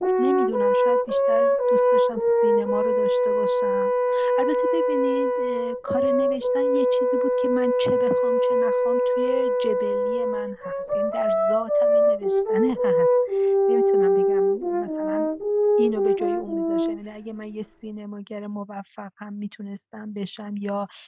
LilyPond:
\new Staff \with { instrumentName = "horn" } { \time 4/4 \tempo 4 = 113 fis'4 b'4 cis''4 b'4 | ais'4 b'2.~ | b'2. cis''4 | b'1~ |
b'1 | cis''8 d''8 e''4 d''4 g'8 a'8 | b'4 g'2~ g'8 f'8 | dis'4 gis'4 g'8 f'8 e'4 | }